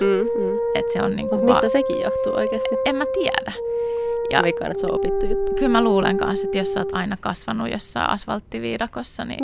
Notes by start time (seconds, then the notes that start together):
0.00 A#4
1.19 C5
3.54 A#4
4.70 G4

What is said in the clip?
Mm, mm. Et se on niin Mutta mistä sekin johtuu oikeasti? En mä tiedä. Ja Veikkaan, että se on opittu juttu. Kyllä mä luulen kanssa, että jos sä oot aina kasvanut jossain asfalttiviidakossa, niin...